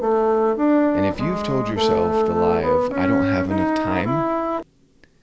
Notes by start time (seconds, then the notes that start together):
0.00 A3
0.56 D4
1.18 G#3
1.75 A3
2.61 B3
2.89 C#4
3.48 D#4
4.05 E4